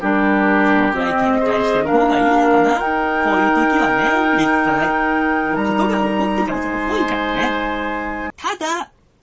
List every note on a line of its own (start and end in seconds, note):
0.00 0.93 G3
0.00 0.92 D4
0.00 1.38 G4
0.00 0.93 A#4
0.92 1.39 C4
0.92 1.85 C4
0.92 1.86 D#5
1.39 1.84 G#4
1.39 1.84 C5
1.84 2.79 A#3
1.84 2.77 D4
1.84 6.46 A#4
1.84 2.78 F5
2.78 5.56 D#4
2.78 8.30 D#4
2.78 5.55 G5
5.55 6.48 G3
5.55 6.47 A#5
6.46 8.30 G#3
6.46 8.30 C5
6.46 8.30 G#5